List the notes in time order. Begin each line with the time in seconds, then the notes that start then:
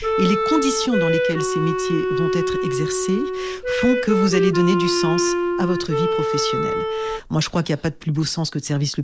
0.02 A4
0.90 B4
1.34 F#4
3.62 B4
4.07 A4
4.30 G4
4.52 F4
5.87 A4